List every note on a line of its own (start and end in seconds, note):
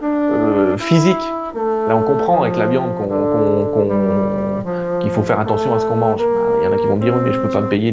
0.00 0.78 D4
0.78 1.53 E4
1.53 2.29 A3
2.29 3.07 F3
3.08 3.86 D3
3.88 4.64 G3
4.64 5.42 F3
5.44 6.17 A3
6.17 6.95 A#3
6.99 7.75 C4